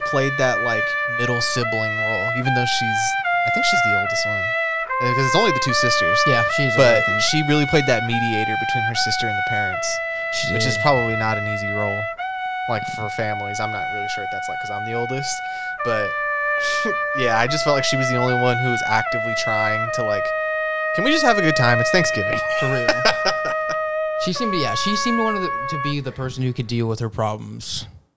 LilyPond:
\new Staff \with { instrumentName = "trumpet" } { \time 4/4 \tempo 4 = 74 d''2 e''4 g''4 | f''4 e''4 c''4 d''4 | e''4 fis''4 g''4 fis''4 | e''2. fis''4~ |
fis''2.~ fis''8 d''8~ | d''4. e''4 fis''4 e''8~ | e''8 dis''2.~ dis''8~ | dis''2 cis''2 | }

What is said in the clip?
played that like middle sibling role, even though she's I think she's the oldest one. Uh, because it's only the two sisters. Yeah, she's. older, But think. she really played that mediator between her sister and the parents. She which is probably not an easy role like for families i'm not really sure if that's like because i'm the oldest but yeah i just felt like she was the only one who was actively trying to like can we just have a good time it's thanksgiving for real. she seemed to, yeah, she seemed one of the, to be the person who could deal with her problems.